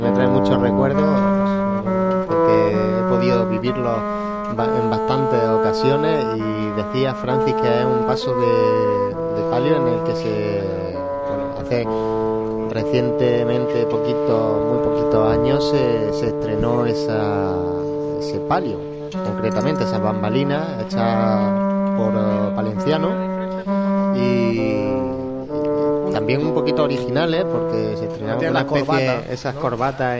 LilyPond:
\new Staff \with { instrumentName = "bassoon" } { \time 4/4 \tempo 4 = 66 g,4 g4 fis8 e8 fis4 | gis4 a2 gis4 | a4 b4 e2 | cis4 a,4 d2~ |
d1~ | d4 fis2 g4~ | g4 fis4 g4 c4 | d4 b,4 e4 cis4 | }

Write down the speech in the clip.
me traen muchos recuerdos porque he podido vivirlos en bastantes ocasiones y decía Francis que es un paso de, de palio en el que se, bueno, hace recientemente, poquito, muy poquitos años, se, se estrenó esa, ese palio, concretamente esas bambalinas hechas por eh, Palenciano y, y también un poquito originales porque se estrenaron Tiene con una las especie, corbatas, esas ¿no? corbatas